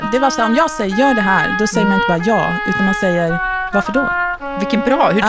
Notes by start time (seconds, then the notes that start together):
0.00 D#4
0.90 G#4
1.73 A#4
2.18 G#4
3.27 F#4
3.71 F4
3.84 D#4
3.93 F4
4.40 C#4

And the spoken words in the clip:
Mm. det var så, om jag säger, gör det här, då säger man inte bara ja, utan man säger, varför då? Vilken bra, hur Ja.